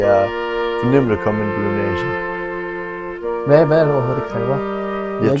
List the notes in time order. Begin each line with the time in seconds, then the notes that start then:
0.00 A#3 F4 A#4 D5
1.04 F3 A4 C5
3.21 A#3 A#4 D5
3.74 A3
4.28 G3 G4 D#5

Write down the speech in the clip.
er fornemt at komme ind på gymnasiet. Hvad, hvad er det overhovedet, det kræver? Jeg, jeg